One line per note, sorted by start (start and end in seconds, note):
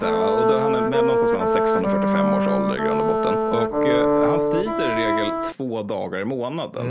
0.00 0.91 A3
0.91 1.38 A#3
1.38 1.82 A3
1.82 2.74 G3
2.77 3.69 A3
3.70 4.63 D3
4.64 5.52 E4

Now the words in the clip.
Där, va? Och då, han är med någonstans mellan 16 och 45 års ålder grund och botten. Och eh, han strider i regel två dagar i månaden.